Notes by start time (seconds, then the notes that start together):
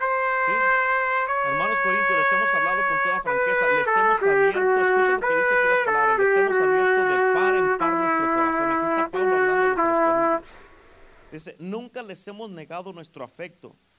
0.00 C5
1.27 C#5
3.26 B4
3.86 A4
4.21 G4
4.55 F#4
5.22 B4
5.86 A4
6.18 G4
6.49 F#4
7.79 E4
9.14 F#4
9.77 E4